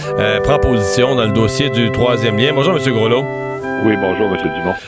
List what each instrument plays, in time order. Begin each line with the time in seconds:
0.00 tuba G3, trombone B3, horn G4, trumpet D5
1.21 tuba C3, trombone C4, trumpet E5
3.00 trombone D4
3.59 tuba C4, trombone E4, trumpet G5
4.17 tuba B3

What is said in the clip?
euh, prend position dans le dossier du troisième lien. Bonjour, Monsieur Groslot. Oui, bonjour, M. Dumont.